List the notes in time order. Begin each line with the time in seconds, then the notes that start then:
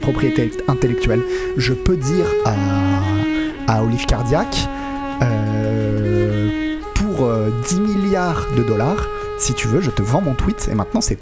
0.01 D#4
0.50 F#4
2.01 G#4
2.53 C#4
3.01 D#4
3.55 C#4
6.04 F4
6.30 D#4
6.81 G#4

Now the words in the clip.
propriété intellectuelle. Je peux dire à, à Olive Cardiac, euh, pour 10 milliards de dollars, si tu veux, je te vends mon tweet, et maintenant c'est